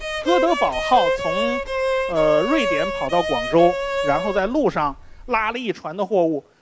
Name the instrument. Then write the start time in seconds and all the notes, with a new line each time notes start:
violin
0.00 D#5
0.24 C5
0.47 C#5
0.72 D#5
0.94 C5
1.17 C#5
1.66 C5
2.16 C#5
3.08 D#5
3.57 C#5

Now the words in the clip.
哥德堡号从呃瑞典跑到广州，然后在路上拉了一船的货物。